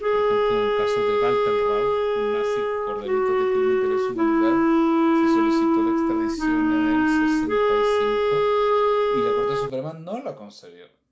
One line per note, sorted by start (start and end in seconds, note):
0.00 3.04 G#4
3.04 4.15 F#4
4.15 6.37 E4
6.37 7.47 D#4
7.47 9.69 G#4